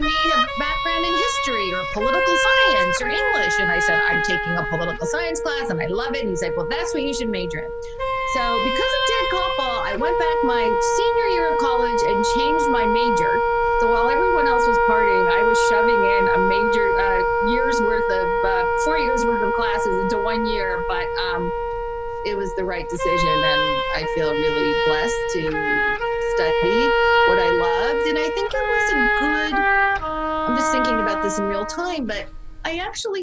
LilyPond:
\new Staff \with { instrumentName = "oboe" } { \time 4/4 \tempo 4 = 60 dis''8 cis''4. c''4 gis'4~ | gis'4 ais'2. | c''2 ais'2~ | ais'1~ |
ais'1~ | ais'2. c''4 | ais'4. gis'8 ais'2~ | ais'8 gis'4 g'8 dis'2 | }